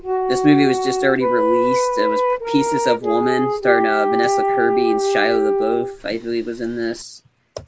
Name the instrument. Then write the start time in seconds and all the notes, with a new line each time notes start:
saxophone
0.00 F#4
1.19 B4
2.39 A#4
2.99 G#4
3.59 G4